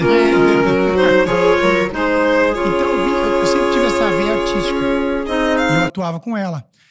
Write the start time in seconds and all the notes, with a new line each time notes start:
0.00 A#3 C#4 F4 A#4
0.32 G#3
0.63 F#3 F#4
0.95 D#4 C5
1.25 F3 F4 G#4 C#5
1.61 F#3 A#4
1.90 G#3 D#4 C5
1.96 G#4
2.53 C#3 F4 C#5
4.62 C#4
5.26 C4 D#4 D#5
5.57 F5